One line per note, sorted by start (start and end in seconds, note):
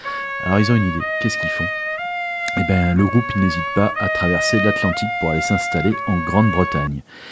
0.03 0.99 C#5
0.99 1.97 D#5
1.97 2.96 F5
2.97 3.95 C#5
3.95 4.92 D#5
4.92 5.90 F5
5.91 6.87 C#5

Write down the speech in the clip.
Alors ils ont une idée, qu'est-ce qu'ils font? Eh bien, le groupe n'hésite pas à traverser l'Atlantique pour aller s'installer en Grande-Bretagne.